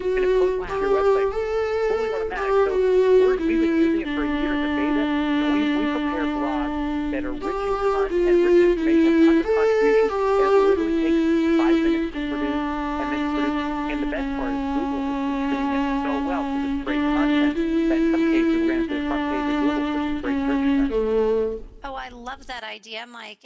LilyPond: \new Staff \with { instrumentName = "viola" } { \time 4/4 \tempo 4 = 89 fis'4 g'4 a'4. g'8 | fis'4 e'4 d'2~ | d'2. g'4 | f'4 e'4 a'4 g'4 |
e'2 d'2~ | d'4 cis'2.~ | cis'4 d'4 e'2 | d'2 cis'4 a4 | }